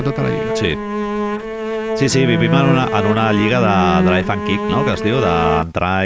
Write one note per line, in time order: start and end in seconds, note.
0.00 0.71 A3
0.71 1.40 G#3
1.40 2.10 A3
2.11 2.81 E3
2.82 3.17 A3
3.19 3.52 G#3
3.52 4.23 F#3
4.23 4.93 G#3
4.94 5.63 A3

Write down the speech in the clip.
de tota la lliga. Sí. Sí, sí, vivim en una, en una lliga de drive and kick, no?, que es diu, d'entrar